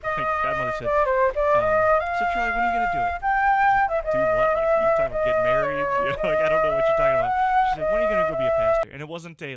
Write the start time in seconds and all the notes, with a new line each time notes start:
0.02 D#5
0.83 D5
1.05 C5
1.35 D5
1.59 D#5
1.99 F5
3.21 G5
3.88 E5
4.03 D#5
4.54 E5
5.10 D#5
5.62 C#5
6.16 D#5
6.68 E5
7.22 F#5
7.77 D#5
8.31 E5